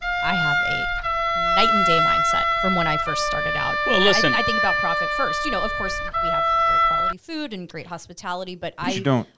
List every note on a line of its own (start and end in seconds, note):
0.01 1.02 F5
1.02 3.06 E5
3.06 6.11 D5
6.12 7.13 E5